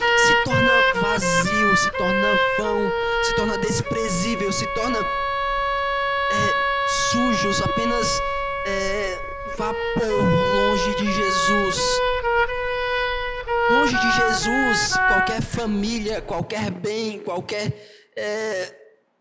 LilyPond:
\new Staff \with { instrumentName = "oboe" } { \time 4/4 \tempo 4 = 125 ais'4 c''4 ais'8 c''8 d''4 | c''4. ais'2~ ais'8 | cis''1~ | cis''1~ |
cis''1 | ais'4 b'2 cis''4~ | cis''8 b'4 ais'8 b'2 | ais'4 fis'4 gis'4 fis'4 | }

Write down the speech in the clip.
se torna vazio, se torna vão, se torna desprezível, se torna é, sujos, apenas é, vapor longe de Jesus. Longe de Jesus, qualquer família, qualquer bem, qualquer é,